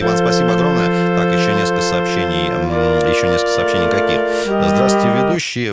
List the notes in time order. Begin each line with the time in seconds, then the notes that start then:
0.00 F3 F4 A4 C5
2.68 A#3 A#4 D5
3.57 A3
4.44 G3 G4 D#5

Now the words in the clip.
Иван, спасибо огромное. Так, еще несколько сообщений. Еще несколько сообщений каких? Здравствуйте, ведущие.